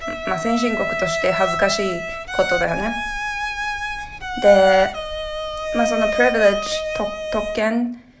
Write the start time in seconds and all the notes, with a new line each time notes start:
0.00 E5
2.27 F#5
2.68 G#5
4.20 F#5
4.93 D#5